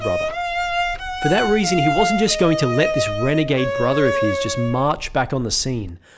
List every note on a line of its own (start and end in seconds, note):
0.00 0.33 D#5
0.33 0.98 F5
0.98 1.63 F#5
1.63 2.27 F5
2.27 3.56 D#5
3.56 4.86 C#5